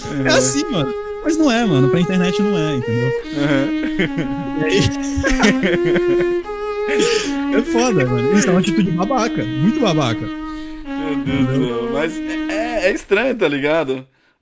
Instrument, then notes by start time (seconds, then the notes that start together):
viola
0.01 G#4
1.62 F#4
2.01 G#4
2.82 A#4
3.23 D#4
4.05 C#4
5.26 C4
5.62 F4
6.44 G#4
7.24 C#4
7.65 E4
7.87 F#4
8.06 G#4
8.43 F#4
8.64 E4
8.85 D#4
10.84 C#4
11.27 C4
11.68 A#3
12.08 D#4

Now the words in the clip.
É assim, mano. Mas não é, mano. Pra internet não é, entendeu? E aí... é foda, mano. Isso é uma atitude babaca. Muito babaca. Meu Deus do céu. Mas é, é estranho, tá ligado?